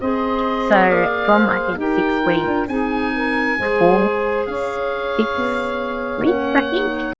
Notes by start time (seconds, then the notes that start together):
0.00 C4 G#4 C5 D#5
0.87 A#3 D5 F5
1.31 C5
1.76 D#4 G4 A#4 G5
2.21 F4
2.47 D4
2.67 C4 D#4 G#4 G#5
3.13 A#4
3.58 G#3 G#4 C5
4.46 C#4 C#5 F5
5.36 B3
6.23 A#3 C#4 F#5
6.71 D#4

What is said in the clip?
So from I think six weeks, four six weeks, I think,